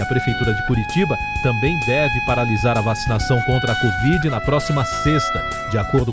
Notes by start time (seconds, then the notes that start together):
0.00 F#5
0.73 G#5
3.18 F#5
4.27 E5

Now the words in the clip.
a Prefeitura de Curitiba também deve paralisar a vacinação contra a Covid na próxima sexta, de acordo